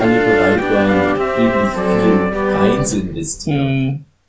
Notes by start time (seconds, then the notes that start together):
0.00 D4 F4 A4 F5
0.57 B3 D4 G4 G5
0.87 F5
1.15 C4 E5
1.74 F#3 A4 D5
2.31 G3 B3 G4